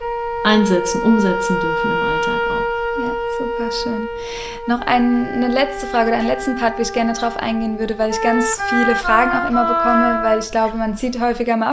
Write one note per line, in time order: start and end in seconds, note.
0.00 4.75 A#4
4.75 8.08 G4
8.08 8.56 A4
8.58 9.03 G4
9.03 9.50 F4
9.52 10.47 E4